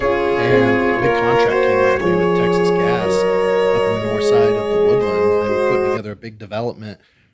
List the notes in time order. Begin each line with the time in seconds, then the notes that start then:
0.00 C#4 F4 G#4 C#5
0.50 C4
1.00 A#3 A#4
1.49 F#4 C5
1.99 F3 G#4 C#5
2.98 F#3 A#4 D#5
4.00 G#3 G#4
5.00 C5
5.48 F#4